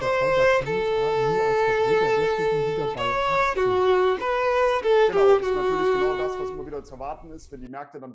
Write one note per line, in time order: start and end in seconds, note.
0.00 0.62 C5
0.65 2.97 A4
2.97 3.56 C#5
3.56 4.17 F#4
4.20 4.82 B4
4.82 5.12 A4
5.12 5.42 G4
5.42 6.66 F#4